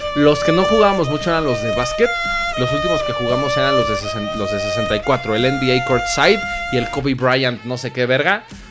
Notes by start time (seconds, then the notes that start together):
0.00 D5
1.03 D#5
2.02 F5
2.52 D#5
3.01 D5
4.02 D#5
5.02 F5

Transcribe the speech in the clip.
Los que no jugábamos mucho eran los de básquet. Los últimos que jugamos eran los de, los de 64. El NBA Courtside y el Kobe Bryant, no sé qué verga.